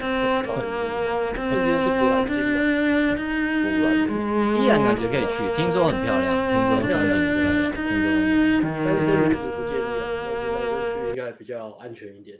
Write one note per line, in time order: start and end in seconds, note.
0.00 0.44 C4
0.44 1.35 A#3
1.36 2.27 C4
2.27 3.17 D4
3.17 4.07 D#4
4.08 4.97 G#3
4.97 5.88 A#3
5.91 6.81 C4
6.81 7.71 D4
7.75 8.62 D#4
8.62 9.31 D#3
9.33 11.14 A#3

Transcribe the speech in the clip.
有朝一日吗？圣经是古兰经嘛？古兰经。伊朗感觉可以去，听说很漂亮，听说风景很漂亮，听说风景漂亮。单身女子不建议啊，但是男生去应该比较安全一点。